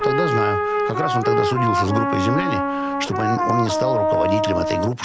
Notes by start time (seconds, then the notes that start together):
0.00 G#4
0.93 F#4
1.23 G#4
1.55 F4
1.86 C#4
3.11 F#4
3.38 F4
3.67 D#4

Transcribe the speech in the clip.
тогда знаю. Как раз он тогда судился с группой «Земляне», чтобы он- не стал руководителем этой группы,